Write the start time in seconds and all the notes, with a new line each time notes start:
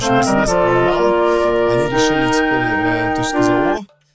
0.00 A3 C4 C5 F5
0.25 G3 A#4 D#5
0.46 F3 F4 A4 D5
0.71 D#5
0.92 A#3 A#4 D5
1.41 A#2
1.89 D#3 D#4 G5
2.83 D#4
3.31 D4 F4